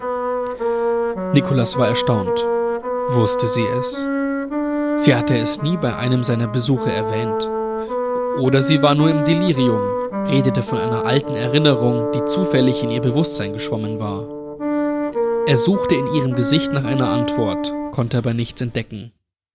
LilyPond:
\new Staff \with { instrumentName = "bassoon" } { \time 4/4 \tempo 4 = 107 b4 ais4 fis4 b4 | ais4 b2 cis'4 | d'2 gis2 | a2 b4 cis'4 |
d'4 b4 g4 a4 | d1~ | d2 d'4 ais4 | b4 cis'4 d'2 | }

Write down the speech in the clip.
Nikolas war erstaunt. Wusste sie es? Sie hatte es nie bei einem seiner Besuche erwähnt. Oder sie war nur im Delirium, redete von einer alten Erinnerung, die zufällig in ihr Bewusstsein geschwommen war. Er suchte in ihrem Gesicht nach einer Antwort, konnte aber nichts entdecken.